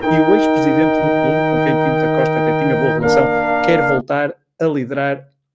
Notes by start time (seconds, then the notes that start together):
0.00 D#4 A#4 G5
0.99 D#3
3.02 A#3 D4 F5